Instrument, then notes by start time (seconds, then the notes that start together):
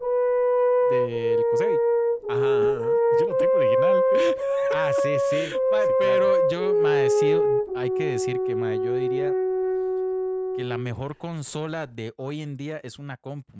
horn
0.00 B4
1.12 A#4
2.23 G#4
2.76 A#4
3.30 C5
4.37 C#5
5.50 C5
6.56 G#4
7.67 F#4